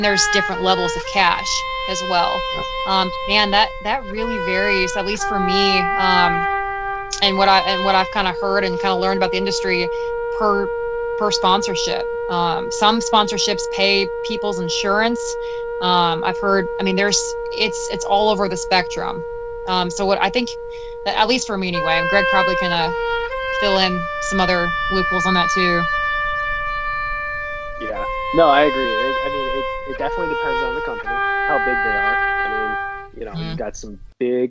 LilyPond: \new Staff \with { instrumentName = "oboe" } { \time 4/4 \tempo 4 = 58 gis'8 ais'8 c''2. | b'4 g'2 c''4 | ais'1~ | ais'1~ |
ais'1~ | ais'4 c''4 ais'8 c''8 d''4~ | d''2. c''4~ | c''4 ais'4 g'2 | }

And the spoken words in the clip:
there's different levels of cash as well. Yeah. Um, man, that that really varies. At least for me, um, and what I and what I've kind of heard and kind of learned about the industry per per sponsorship. Um, some sponsorships pay people's insurance. Um, I've heard. I mean, there's it's it's all over the spectrum. Um, so what I think at least for me anyway, and Greg probably can uh, fill in some other loopholes on that too. Yeah. No, I agree. It, I mean, it, it definitely depends on the company, how big they are. I mean, You know, Mm. you've got some big